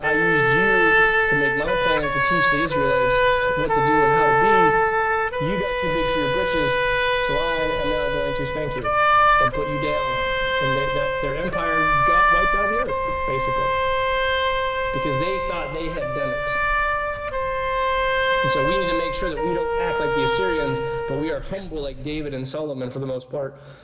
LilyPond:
\new Staff \with { instrumentName = "oboe" } { \time 4/4 \tempo 4 = 90 a'2~ a'8 b'8 cis''4 | b'4. a'2~ a'8 | b'1~ | b'4~ b'16 d''4 c''4.~ c''16~ |
c''4~ c''16 d''2 c''8.~ | c''1 | d''2 c''2~ | c''4 ais'2. | }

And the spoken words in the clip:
I used you to make my plans to teach the Israelites what to do and how to be. You got too big for your britches, so I am now going to spank you and put you down. And they, that, their empire got wiped out of the earth, basically, because they thought they had done it. And so we need to make sure that we don't act like the Assyrians, but we are humble like David and Solomon for the most part,